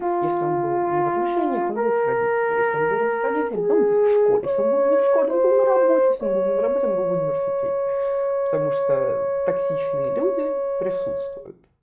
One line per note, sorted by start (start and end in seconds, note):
0.00 1.75 F4
1.75 3.51 A#4
3.54 4.42 G#4
4.43 5.29 C#5
5.29 6.18 C5
6.19 11.46 C#5